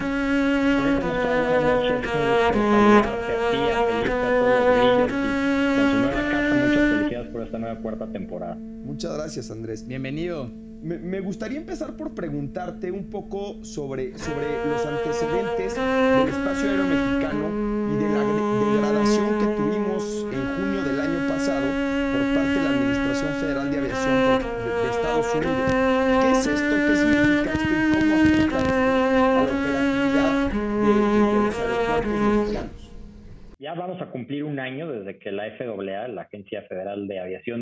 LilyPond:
\new Staff \with { instrumentName = "cello" } { \time 4/4 \tempo 4 = 59 cis'4 b4 ais8 gis8 ais4 | b4 cis'4 d'4 a4~ | a1~ | a2 ais4. c'8 |
cis'4 gis2. | cis'2.~ cis'8 c'8 | ais4 c'4 d'4 dis'4 | c'4 cis'4 gis4 ais8 gis8 | }